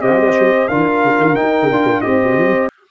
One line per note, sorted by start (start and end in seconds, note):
0.00 0.67 C4
0.00 0.68 G4
0.00 0.69 C5
0.00 0.67 D#5
0.67 1.35 D4
0.67 1.35 F4
0.67 2.04 A#4
0.67 1.35 F5
1.35 1.69 D#4
1.35 1.70 D#4
1.35 2.01 G5
1.71 2.04 D4
1.71 2.02 F4
2.01 2.69 C4
2.01 2.69 G4
2.01 2.69 C5
2.01 2.68 D#5